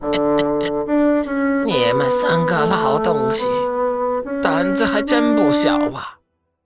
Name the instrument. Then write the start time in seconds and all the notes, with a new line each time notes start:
bassoon
0.01 D3
0.86 D4
1.25 C#4
1.69 B3
2.53 A3
3.38 B3
4.24 C#4
5.06 D4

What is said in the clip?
：“你们三个老东西，胆子还真不小啊！